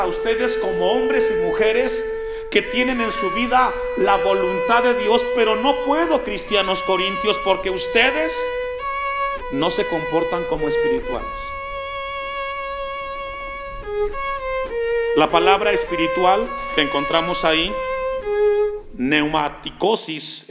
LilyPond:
\new Staff \with { instrumentName = "viola" } { \time 4/4 \tempo 4 = 102 a'1~ | a'8 b'8 cis''4 b'2~ | b'2. cis''4~ | cis''4 b'2 cis''4 |
b'2 ais'8. b'16 cis''4~ | cis''2.~ cis''8 gis'8 | cis''8 c''8 ais'4 gis'8 ais'8 c''4 | cis''2 c''4 gis'4 | }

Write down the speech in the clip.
a ustedes como hombres y mujeres que tienen en su vida la voluntad de Dios, pero no puedo, cristianos corintios, porque ustedes no se comportan como espirituales. La palabra espiritual que encontramos ahí, neumaticosis